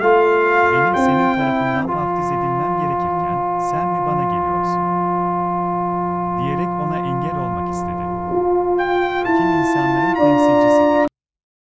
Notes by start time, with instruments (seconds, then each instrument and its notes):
0.00 tuba A3, trombone F4, horn C5, trumpet F5
0.93 tuba C4, trumpet G5
1.38 trombone E4
1.85 tuba F3, trombone F4, trumpet A5
8.31 tuba F4
8.77 trumpet G5
9.24 tuba E4, trumpet A5
10.14 tuba D4, horn D5, trumpet A#5